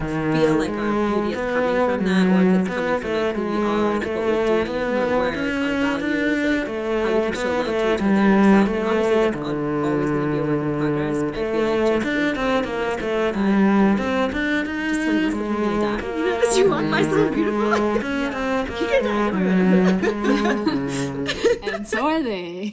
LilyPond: \new Staff \with { instrumentName = "cello" } { \time 4/4 \tempo 4 = 90 dis4 gis4 b4 fis4 | b8 a8 gis4 a4 b4 | cis'4 d'4 a4 b8 a8 | g4 a4 d2~ |
d4 a4 d'8 c'8 ais8 a8 | g4 c'8 d'8 dis'4 gis4 | ais4 dis4 gis4 cis'8 c'8 | ais8 gis8 fis4 gis4 cis4 | }